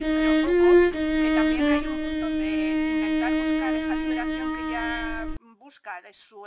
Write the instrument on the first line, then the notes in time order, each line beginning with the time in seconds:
viola
0.00 D#4
0.46 F4
0.92 D#4
1.58 D4
1.81 D#4